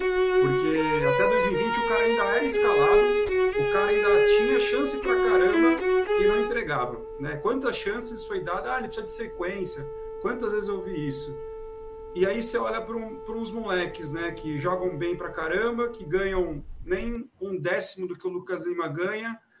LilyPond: \new Staff \with { instrumentName = "violin" } { \time 4/4 \tempo 4 = 119 fis'4. ais'8 b'4 ais'4~ | ais'4 gis'4. fis'8 gis'4~ | gis'2 fis'4 e'8 fis'8 | gis'4 a'2.~ |
a'1~ | a'1~ | a'1~ | a'1 | }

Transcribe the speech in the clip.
Porque até 2020 o cara ainda era escalado, o cara ainda tinha chance para caramba e não entregava, né? Quantas chances foi dada? Ah, ele precisa de sequência. Quantas vezes eu ouvi isso? E aí você olha para um, uns moleques, né, que jogam bem para caramba, que ganham nem um décimo do que o Lucas Lima ganha,